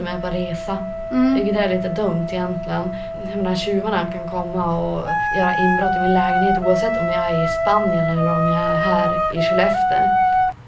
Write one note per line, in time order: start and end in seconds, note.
0.00 5.05 E5
5.05 5.81 G#5
5.81 6.59 F#5
6.61 8.15 E5
8.15 9.32 D#5
9.35 9.73 E5
9.73 10.51 F#5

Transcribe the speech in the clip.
om jag är på resa. Mm. Vilket är lite dumt egentligen. Jag menar, tjuvarna kan komma och göra inbrott i min lägenhet oavsett om jag är i Spanien eller om jag är här i Skellefteå.